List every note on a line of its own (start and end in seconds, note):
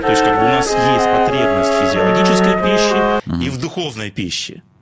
0.00 0.34 D#4
0.00 0.66 A4
0.00 0.34 C5
0.00 0.64 F#5
0.36 0.68 C#4
0.36 0.66 C#5
0.66 1.29 C4
0.66 1.93 G#4
0.66 1.30 D#5
0.66 0.97 G#5
0.97 1.29 F#5
1.29 1.93 C#4
1.29 2.58 C#5
1.29 1.93 E5
1.93 2.57 F#3
1.93 2.58 A4
1.93 3.20 D#5
2.59 3.20 G#3
2.59 2.89 G#4
2.59 3.20 C5
2.89 3.20 F#4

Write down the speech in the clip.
То есть как бы у нас есть потребность в физиологической пище и в духовной пище.